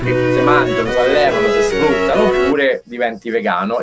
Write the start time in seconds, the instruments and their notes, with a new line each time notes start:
0.00 tuba B2, cello D#4, viola F#4, violin B4
0.64 cello E4, violin C#5
0.85 tuba B3, cello F#4, viola B4, violin D#5
1.07 tuba A#3
1.28 tuba G#3, cello G#4, violin E5
1.69 tuba F#3, cello C#4, viola A#4, violin F#5
1.91 violin E5
2.12 tuba B3, cello B3, viola F#4, violin D#5
2.32 cello C#4, violin E5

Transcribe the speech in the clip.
che se mangiano, si allevano, si sfruttano oppure diventi vegano.